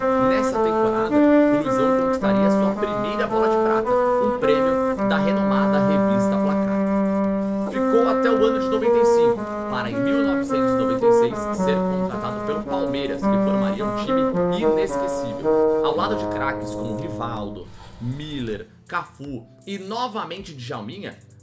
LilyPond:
\new Staff \with { instrumentName = "bassoon" } { \time 4/4 \tempo 4 = 109 c'4 a4 d'4 c'4 | g4 gis4 a4 b4 | c'4 g2.~ | g2 c'2 |
ais4 gis4 cis'4 c'4 | ais8 gis8 fis4 gis4 cis4 | g4 gis8 c'8 f8 dis8 cis4 | dis4 gis,2. | }